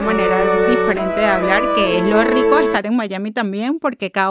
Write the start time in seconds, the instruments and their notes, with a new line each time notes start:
0.00 bassoon F#3, cello F#4, viola A4, flute D5
0.93 bassoon G#3, cello E4, viola B4, flute E5
1.41 flute D5
1.84 bassoon A3, viola A4, flute C#5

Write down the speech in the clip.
manera diferente de hablar que es lo rico de estar en Miami también porque cada